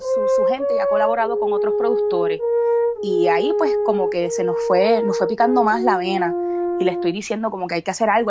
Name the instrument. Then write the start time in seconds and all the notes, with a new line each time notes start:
horn
0.00 C5
0.57 C#5
1.19 G#4
2.39 A#4
2.95 G#4
4.19 A#4
5.38 G#4
5.71 F#4
5.99 F4